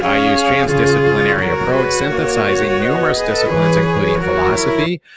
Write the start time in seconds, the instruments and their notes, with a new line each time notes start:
0.00 double bass C#4, cello G#4, violin C#5, flute F5
0.67 double bass C#3, cello F4, violin G#4, flute C#5
1.39 double bass F#3, cello F#4, violin A#4
1.71 double bass G#3, violin B4
2.09 double bass A#3, violin C#5
2.77 double bass B3, flute D#5
3.14 cello G#4, violin B4
3.31 cello A4
3.47 double bass E3, cello G#4, flute C#5
4.17 double bass F#3, cello F#4, violin A#4
4.53 cello E4